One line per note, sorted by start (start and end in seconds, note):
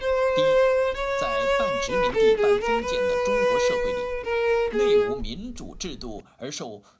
0.00 0.94 C5
0.94 1.88 C#5
1.88 2.12 B4
2.13 2.37 A4
2.37 2.61 G#4
2.61 2.82 A#4
2.82 4.23 B4
4.23 4.71 A#4
4.73 5.20 G#4